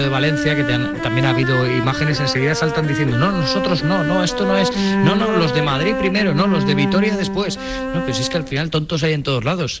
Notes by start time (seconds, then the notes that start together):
0.00 D4
0.97 E4
1.42 F4
1.65 E4
1.90 D4
2.15 C4
2.36 A#3
2.84 D#4
3.11 D4
3.30 C4
3.80 D4
4.28 B3
4.73 G3
5.20 A3
5.43 B3
5.70 C4
6.14 G3
7.55 C4